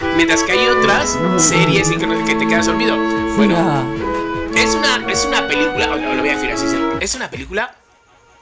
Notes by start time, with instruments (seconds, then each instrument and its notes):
0.00 viola E4, double bass E4, saxophone G4, oboe B4
0.26 saxophone A4, oboe C#5
0.47 double bass B3, viola F#4, saxophone B4, oboe D5
0.74 double bass A3
0.99 double bass G#3, viola B3, oboe E5
1.27 double bass F#3
1.48 double bass E3, viola E4, saxophone A4
1.74 saxophone G#4, oboe D5
1.97 double bass A3, saxophone A4, oboe C#5
3.99 double bass G#3, oboe B4, saxophone B4
4.49 double bass A3, saxophone A4, oboe C#5
4.99 double bass A#3, saxophone C#5, oboe F#5
5.26 viola C#4
5.50 double bass B3, viola D4, saxophone B4
5.74 viola D#4, saxophone A4
5.98 double bass C4, saxophone G#4, oboe G#5
6.25 oboe F#5
6.50 double bass C#4, viola E4, oboe E5
6.76 saxophone A#4